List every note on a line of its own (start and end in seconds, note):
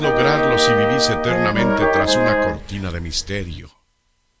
0.00 1.27 D#3
0.00 1.53 A#3
0.00 1.28 G4
0.00 1.54 D#5
1.27 1.52 F3
1.27 1.53 G#4
1.52 1.77 G3
1.52 2.56 D#4
1.52 1.80 A#4
1.52 2.05 C#5
1.77 2.03 D#3
1.77 2.05 G4
2.05 2.58 G#3
2.05 2.57 G#4
2.05 2.57 C5